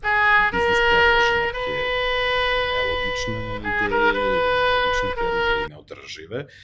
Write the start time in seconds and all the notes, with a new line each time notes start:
0.03 G#4
0.52 A#4
1.53 B4
3.63 G#4
3.90 A#4
4.13 B4
5.16 A#4